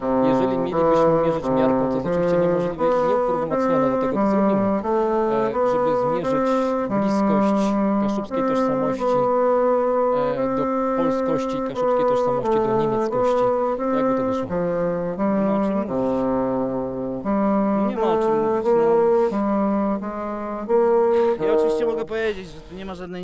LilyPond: \new Staff \with { instrumentName = "bassoon" } { \time 4/4 \tempo 4 = 87 c4 e4 c4 f4 | b4 c'4 g4 a4 | b4 c'4 g2 | c'4 b2 c'4~ |
c'4 b4 a4 b4 | c'4 f4 g4 c4~ | c4 g4 a4 ais4 | g4 gis4 ais4 dis4 | }